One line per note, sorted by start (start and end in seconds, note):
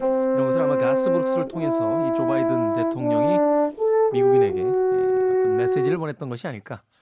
0.00 1.50 C4
1.52 2.98 E4
2.98 3.73 D4
3.77 4.11 A4
4.11 4.48 G4
4.48 5.98 F#4